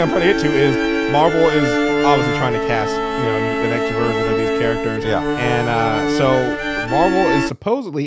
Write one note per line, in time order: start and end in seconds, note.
0.00 1.25 C#4
0.00 1.24 E4
0.00 7.50 A4
0.00 1.24 G5
1.24 2.49 D4
1.24 1.88 D4
1.24 2.49 F5
1.88 2.50 D3
2.51 4.99 A3
2.51 5.00 C#4
2.51 5.01 E5
4.99 6.24 D3
4.99 6.88 D4
4.99 6.57 F#5
6.27 6.88 D4
6.58 6.87 G5
6.87 7.50 C#4
6.87 7.50 E4
6.87 7.49 A5